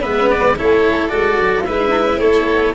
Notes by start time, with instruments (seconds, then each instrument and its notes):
0.00 tuba G#3, cello B3, violin B4, oboe E5
0.29 oboe D5
0.56 tuba A3, cello E4, violin A4, oboe C#5
1.08 tuba G#3, cello F#4, oboe D5
1.40 tuba F#3
1.64 tuba G#3, cello E4, violin B4, oboe E5
2.17 tuba A3, violin A4, oboe C#5